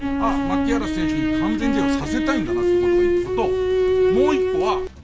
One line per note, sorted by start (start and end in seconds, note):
0.00 0.81 C#4
0.81 1.60 D#4
1.60 2.00 C#4
2.04 2.45 D#4
2.47 3.25 F4
3.25 4.87 F#4